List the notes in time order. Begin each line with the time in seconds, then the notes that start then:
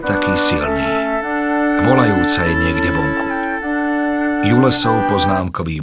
0.00 B3 D4 F#4 D5
0.58 A3 C#4 A4 E5
1.21 D4 F#5
2.39 C#4 E4 A5
3.29 G5
3.60 D4 F#5
4.81 B3 G4 G5